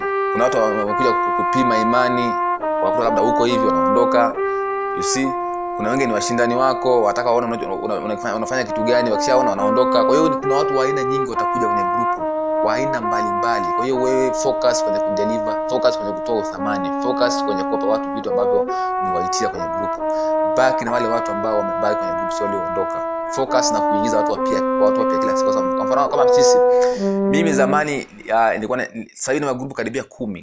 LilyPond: \new Staff \with { instrumentName = "trombone" } { \time 4/4 \tempo 4 = 69 g'4 f'2 dis'8 d'8 | c'4 g'4 f'2~ | f'2 dis'8 d'8 c'4 | g'4 f'4 dis'4 f'4 |
dis'2. cis'4~ | cis'4 b8 fis'4 e'8 dis'4 | e'2. d'4 | c'2 b4 g4 | }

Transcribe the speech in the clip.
Kuna watu wamekuja kupima imani wakakuta labda huko hivi wanaondoka. You see? Kuna wengi ni washindani wako wataka waona unafanya kitu gani wakishaona wanaondoka. Kwa hiyo kuna watu wa aina nyingi watakuja kwenye grupu wa aina mbalimbali. Kwa hiyo wewe focus kwenye kudeliver focus kwenye kutoa uthamani focus kwenye kuwapa watu vitu ambavyo umewaitia kwenye grupu baki na wale watu ambao wamebaki kwenye grupu sio walioondoka. Focus na kuingiza watu wapya watu wapya kila siku. Kwa mfano kama sisi mimi zamani uh, nilikuwa na- sasa hivi na magrupu karibia kumi.